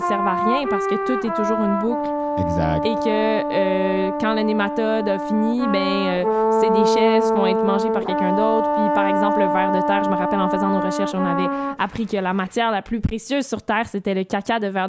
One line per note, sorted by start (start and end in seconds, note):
0.00 0.62 F4
0.63 1.25 G4
1.26 1.86 E4
1.86 5.57 D4
5.57 6.19 C#4
6.19 8.05 A3
8.08 11.15 D4
11.15 11.77 C#4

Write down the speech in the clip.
servent à rien parce que tout est toujours une boucle. Exact. Et que euh, quand le nématode a fini, ben, euh, ces déchets vont être mangés par quelqu'un d'autre. Puis par exemple, le ver de terre, je me rappelle en faisant nos recherches, on avait appris que la matière la plus précieuse sur Terre, c'était le caca de ver